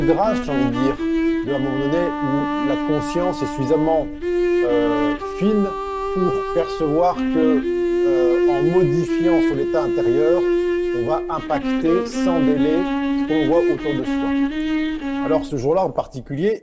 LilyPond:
\new Staff \with { instrumentName = "viola" } { \time 4/4 \tempo 4 = 124 e'8 b8 cis'8 d'8 e'4 d'4~ | d'1~ | d'8. f'4 d'4 g'4~ g'16~ | g'2~ g'8. c'4 f'16~ |
f'2~ f'8. e'4 f'16~ | f'2.~ f'8 dis'16 cis'16 | c'8 ais8 c'4 cis'4. dis'8 | f'8 dis'8 cis'4 dis'4 cis'4 | }